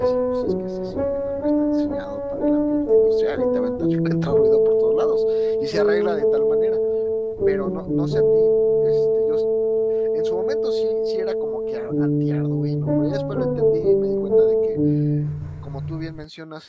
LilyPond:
\new Staff \with { instrumentName = "tuba" } { \time 4/4 \tempo 4 = 126 b4 fis4 cis'4 d'4 | cis'4 d'4 a4 b4 | e4 a2. | gis4 a2~ a8 g8 |
fis8 d8 a2.~ | a1~ | a4 d2 d'8 cis'8 | b8 a8 g4 a4 d4 | }